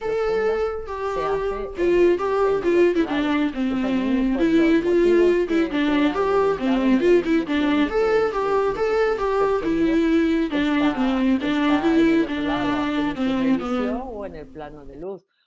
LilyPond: \new Staff \with { instrumentName = "viola" } { \time 4/4 \tempo 4 = 137 a'2 g'2 | f'4 g'4 f'8. e'16 d'4 | c'2 e'4 f'4~ | f'8 e'8 d'4 g'4 c'4 |
f'8 e'8 d'4 a'4 g'4 | a'4 g'4 e'2 | d'4 c'4 d'4 e'4 | d'2 c'4 b4 | }